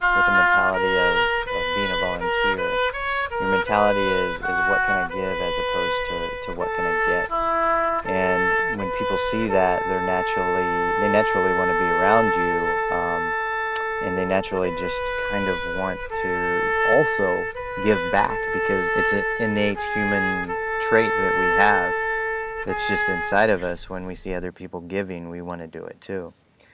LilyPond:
\new Staff \with { instrumentName = "oboe" } { \time 4/4 \tempo 4 = 82 f'4 ais'4 b'4 ais'8 b'8 | cis''8 ais'8 b'4 fis'4 b'4~ | b'4 a'4 e'4 a'4 | b'4 a'2.~ |
a'1 | b'2 a'2 | b'4 a'2 gis'4 | a'2. gis'4 | }